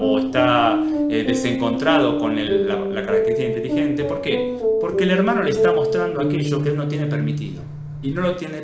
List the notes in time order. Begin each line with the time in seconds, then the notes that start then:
0.00 C4
0.34 D4
0.62 D#4
0.92 D4
1.25 C4
1.85 D4
2.47 G3
3.07 A3
3.68 D4
3.99 C#4
4.31 B3
4.60 A3
4.92 G3
5.54 A3
6.16 D3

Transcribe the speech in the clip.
o está eh, desencontrado con la, característica inteligente. ¿Por qué? Porque el hermano le está mostrando aquello que él no tiene permitido y no lo tiene